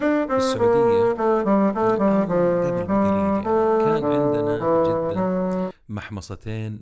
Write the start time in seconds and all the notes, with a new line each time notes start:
0.00 D4
0.28 C4
0.58 A#3
1.17 A3
1.44 G3
1.74 A3
1.98 G3
2.28 F3
2.87 G3
3.43 A3
3.99 D3
4.59 E3
5.14 F#3